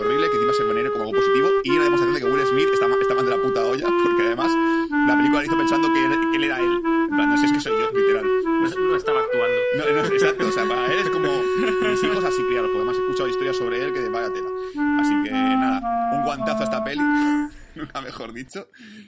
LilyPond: \new Staff \with { instrumentName = "clarinet" } { \time 4/4 \tempo 4 = 110 gis'2 g'4 f'4 | g'2. f'4 | e'4 d'4 e'2 | f'8 e'8 d'4 a'8 g'8 fis'8 e'8 |
fis'8 a'8 b'4 a'8 g'8 fis'4~ | fis'1~ | fis'2. d'4 | c'4 ais4 a4 d'4 | }